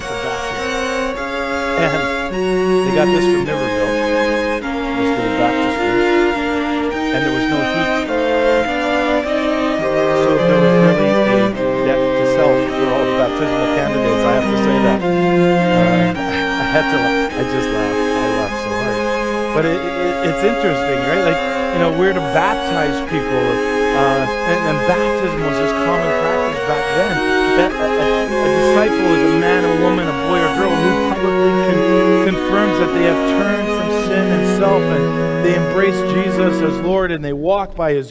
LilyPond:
<<
  \new Staff \with { instrumentName = "violin" } { \time 4/4 \tempo 4 = 52 fis''4 f''4 ais''4 gis''4 | f''2 g''4 f''4 | dis''4 d''4 c''4 dis''4~ | dis''4 f''4 g''4 gis''4~ |
gis''4 f''2 fis''4 | gis''2 e''4 fis''4 | gis''2 fis''4 cis''4 | dis''2 cis''2 | }
  \new Staff \with { instrumentName = "violin" } { \time 4/4 cis''2. c''4 | ais'2~ ais'8 dis''8 c''8 d''8~ | d''8 c''4 b'8 g'2 | c''8 ais'8 c''4 ais'4 gis'4 |
c''4 cis''2. | gis'4 c''4 cis''4. ais'8 | gis'16 dis''16 c''8 gis'4 cis''8 b'8 ais'8 gis'8 | fis'4 gis'2 fis'8 e'8 | }
  \new Staff \with { instrumentName = "viola" } { \time 4/4 ais'4 gis'4 fis'8 f'8 dis'4 | cis'8 dis'8 f'8 d'8 dis'4. d'8 | dis'8 g'8 gis'8 g'8 dis'4. d'8 | c'4 f'8 dis'8 cis'4 dis'4 |
gis'2. cis'4 | dis'4 gis'2 ais'8 fis'8 | gis'8 fis'8 e'8 dis'8 cis'4 fis'8 e'8 | dis'8 cis'8 b2 ais4 | }
  \new Staff \with { instrumentName = "cello" } { \time 4/4 ais8 c'8 cis'4 fis4 gis4 | ais8 c'8 d'8 ais8 dis'8 c'8 a8 b8 | c'8 dis8 f8 g8 c4 c'8 ais8 | gis8 g8 f4 ais4 c'4 |
gis4 cis'4. c'8 ais4 | c'4 gis4 cis'8 b8 ais8 dis'8 | c'8 gis8 cis'8 b8 ais8 gis8 fis4 | b8 ais8 gis8 fis8 e4 fis4 | }
>>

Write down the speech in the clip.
for baptism. And they got this from Niverville, this little baptistry, and there was no heat. So there was really a death to self for all the baptismal candidates. I have to say that. Uh, I, I had to, I just laughed. I laughed so hard. But it, it, it's interesting, right? Like, you know, we're to baptize people. Uh, and, and, baptism was this common practice back then. A, a, a, disciple is a man, a woman, a boy, or girl who publicly can, confirms that they have turned from sin and self and they embrace Jesus as Lord and they walk by his